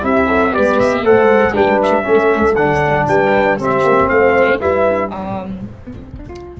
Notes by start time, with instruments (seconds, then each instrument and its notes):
0.00 tuba C4, trombone E4, horn G4, trumpet E5
0.27 horn A4
0.51 tuba B3, trombone G4, horn B4, trumpet D5
0.79 trumpet E5
1.02 tuba A3, trombone A4, horn C5, trumpet F#5
1.53 tuba G3, trombone D4, horn B4, trumpet G5
1.82 trumpet E5
2.02 tuba A3, trombone C#4, horn A4
2.55 tuba D3, trombone D4, trumpet F#5
3.07 tuba G3, horn B4, trumpet G5
3.58 tuba C4, trombone C4, horn G4, trumpet E5
3.83 tuba A#3
4.08 tuba A3, horn C5, trumpet F5
4.59 tuba G3, trombone E4, horn B4, trumpet E5